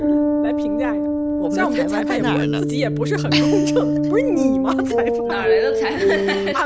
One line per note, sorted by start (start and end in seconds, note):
0.00 2.18 D4
2.18 3.27 D3
3.27 4.34 D4
4.34 4.88 C4
4.89 5.41 A#3
5.41 5.96 A3
5.98 6.53 G3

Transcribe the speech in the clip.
来评价一下。我们的裁判也不自己也不是很公正， 不是你吗？裁判哪来的裁判啊？